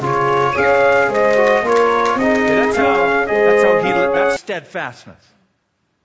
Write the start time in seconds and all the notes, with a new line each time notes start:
0.00 C#3 F4 G#4 C#5
0.51 C#4 G#4 C#5 F5
1.08 G#3 C5 D#5
1.36 F#4
1.62 A#3 F4 A#4 C#5
2.15 C4 D#5
2.21 D#4 G#4
2.73 C#4 F5
3.26 G#3 G#4 C5 D#5
3.82 C#4 C#5 F5
4.12 F#5